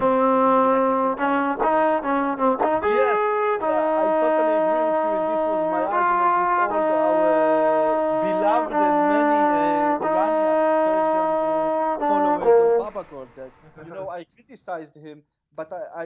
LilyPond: \new Staff \with { instrumentName = "trombone" } { \time 4/4 \tempo 4 = 150 c'2. cis'4 | dis'4 cis'4 c'8 dis'8 gis'4~ | gis'4 dis'2.~ | dis'2~ dis'8. f'4~ f'16~ |
f'8. dis'2.~ dis'16~ | dis'4.~ dis'16 d'2~ d'16~ | d'4 dis'2.~ | dis'2 d'4 ais4 | }